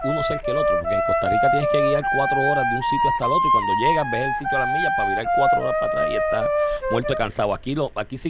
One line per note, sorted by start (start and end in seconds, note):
0.00 0.40 E5
0.43 0.83 D5
0.83 1.23 E5
1.23 1.60 F5
1.60 2.00 D5
2.01 2.80 G5
2.80 3.20 A#5
3.21 3.61 C6
3.61 4.01 A#5
4.01 4.41 G#5
4.42 5.22 G5
5.23 5.59 F5
5.59 6.39 D#5
6.39 6.79 D5
6.81 7.01 C5
7.02 7.10 D5
7.10 7.20 D#5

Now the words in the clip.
uno que el otro, porque en Costa Rica tienes que guiar cuatro horas de un sitio hasta el otro y cuando llegas ves el sitio a las millas para virar cuatro horas para atrás y estás muerto y cansado. Aquí lo, aquí si